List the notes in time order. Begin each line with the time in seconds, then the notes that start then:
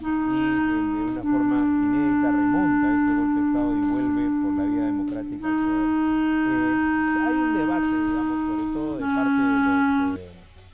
0.00 D#4
1.20 D4
5.39 D#4
8.98 C#4